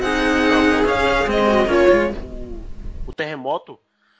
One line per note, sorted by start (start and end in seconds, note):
0.00 0.83 C4
0.00 0.85 D#4
0.00 1.47 G#4
0.00 0.84 F#5
0.85 1.26 C#4
0.85 1.29 F5
1.26 1.65 G#3
1.26 1.67 C4
1.26 1.71 D#5
1.47 1.68 F#4
1.65 1.86 A#3
1.65 1.88 C#4
1.65 2.10 F4
1.65 2.13 C#5
1.88 2.13 G#3
1.88 2.09 F4